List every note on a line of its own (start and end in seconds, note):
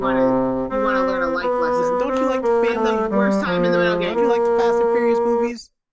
0.00 0.69 C3
0.69 1.38 C4
1.41 2.07 B3
2.07 2.41 C4
2.42 2.74 A#3
2.74 3.08 A3
3.09 3.44 G3
3.45 4.13 F3
4.13 5.50 A#3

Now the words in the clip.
want to you want to learn a life lesson Listen, don't you like the at family? the worst time in the middle game. Don't you like the Fast and Furious movies?